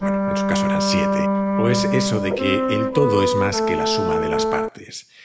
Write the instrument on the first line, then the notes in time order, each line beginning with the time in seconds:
bassoon
0.00 G3
2.36 C4
2.91 B3
3.51 A3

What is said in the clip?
Bueno, en su caso eran siete. O es eso de que el todo es más que la suma de las partes.